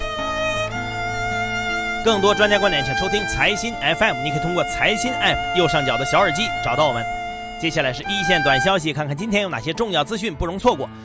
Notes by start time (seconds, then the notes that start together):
0.00 D#5
0.70 F5
2.07 G5
3.49 F5
8.03 G5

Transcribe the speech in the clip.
更多专家观点，请收听财新 FM。你可以通过财新 App 右上角的小耳机找到我们。接下来是一线短消息，看看今天有哪些重要资讯不容错过。